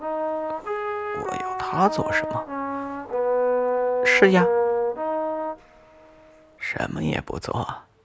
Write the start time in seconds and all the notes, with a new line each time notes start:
0.00 D#4
0.66 G#4
1.24 F#4
1.86 D#4
2.46 C#4
3.11 B3
4.36 A#3
4.95 D#4